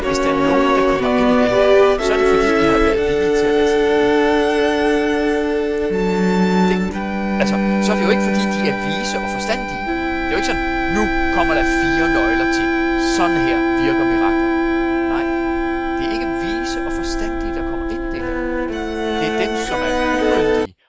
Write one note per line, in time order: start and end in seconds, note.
0.00 0.98 A#3
0.00 0.99 C#4
0.00 1.49 F#4
0.00 1.01 C#5
0.99 1.49 B3
0.99 1.99 B3
0.99 1.98 D5
1.49 1.98 G4
1.49 1.98 B4
1.98 2.96 C#4
1.98 2.47 F#4
1.98 6.90 A4
1.98 2.96 E5
2.47 2.95 E4
2.95 9.84 D4
2.95 5.90 D4
2.95 5.92 F#5
5.90 6.88 F#3
5.90 6.90 A5
6.91 9.85 G3
6.91 9.87 B4
6.91 18.71 G5
9.85 18.20 C4
9.85 19.69 E4
9.85 19.69 C5
18.20 18.69 B3
18.69 19.67 A3
18.69 20.65 F#5
19.68 20.65 B3
19.68 20.65 D#4
19.68 20.18 B4
20.19 20.65 A4